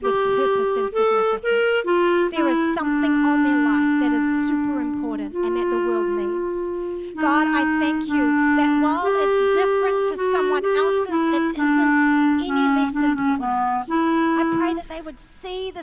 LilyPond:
\new Staff \with { instrumentName = "clarinet" } { \time 4/4 \tempo 4 = 130 g'2 a'4 ais'4 | f'4 e'4 d'2~ | d'2.~ d'8 f'8~ | f'2.~ f'8 dis'8~ |
dis'4. d'2 g'8~ | g'2 fis'4 g'4 | e'4 d'2 cis'4 | d'8 cis'8 b4 e'2 | }